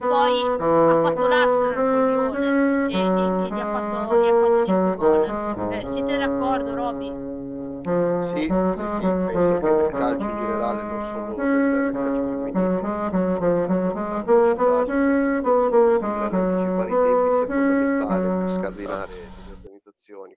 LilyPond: \new Staff \with { instrumentName = "bassoon" } { \time 4/4 \tempo 4 = 103 b4 e4 b4 c'4 | cis'4 fis4 gis4 ais4 | fis8 dis8 gis8 gis,8 cis2~ | cis4. f4 fis8 gis8 fis8 |
f8 dis8 cis8 gis2 cis'8~ | cis'8 cis4 fis8 gis8 fis8 f8 fis8 | gis8 ais8 b8 cis'4 b8 ais8 gis8 | fis4 b4 cis'4 fis4 | }